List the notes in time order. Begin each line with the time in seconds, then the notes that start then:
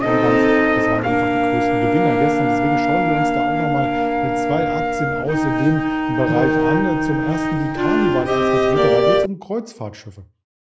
0.00 C4 D#4 A4 D#5
1.01 A#3 D4 A#4 F5
5.26 D#4 G5
6.28 D#3
7.28 D#4
7.75 D4 F4
8.25 C4 G4 D#5
8.74 A#3 D5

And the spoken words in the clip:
eingangs, es waren einfach die größten Gewinner gestern. Deswegen schauen wir uns da auch nochmal äh, zwei Aktien aus dem Bereich an. Zum ersten die Carnival als Vertreter, da geht es um Kreuzfahrtschiffe.